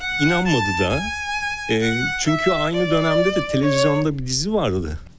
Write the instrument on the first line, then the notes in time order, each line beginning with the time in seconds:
violin
0.00 F#5
0.45 A5
0.89 G#5
1.80 F#5
2.26 E5
2.73 D5
3.62 C#5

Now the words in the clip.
inanmadı da. E, çünkü aynı dönemde de televizyonda bir dizi vardı.